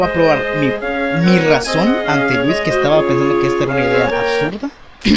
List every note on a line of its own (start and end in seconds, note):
0.00 0.81 G#3
0.00 1.20 G#4
0.00 0.81 C5
0.00 0.80 D#5
0.80 1.22 C#4
0.80 1.63 C#5
0.80 1.22 F5
1.20 1.44 C4
1.20 1.62 A#4
1.20 1.63 F#5
1.44 1.65 A#3
1.63 2.03 C4
1.63 2.69 G#4
1.63 2.28 D#5
1.63 1.84 G#5
1.85 2.04 F#5
2.03 2.44 C#4
2.03 2.45 F5
2.28 2.67 C#5
2.47 2.88 G#3
2.47 2.87 D#5
2.67 2.89 F#4
2.67 2.88 C5
2.87 3.70 C#3
2.87 3.68 F4
2.87 3.71 G#4
2.87 3.68 C#5
3.68 3.91 C#4
3.68 4.09 G#4
3.68 4.50 C#5
3.68 4.09 F5
3.91 4.09 C4
4.09 4.50 A#3
4.09 4.50 A#4
4.09 4.50 G5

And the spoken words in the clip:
va a probar mi, mi razón ante Luis, que estaba pensando que esta era una idea absurda.